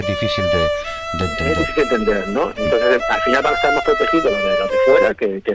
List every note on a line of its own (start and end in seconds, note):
0.02 0.84 D5
0.84 2.54 E5
2.56 2.98 D5
2.99 3.42 E5
3.42 3.84 F5
3.84 4.26 E5
4.26 4.69 D5
4.69 5.12 C5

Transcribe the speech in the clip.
es difícil de, de Es entender. difícil entender, ¿no? Entonces, al final van a estar más protegidos los de, los de fuera que, que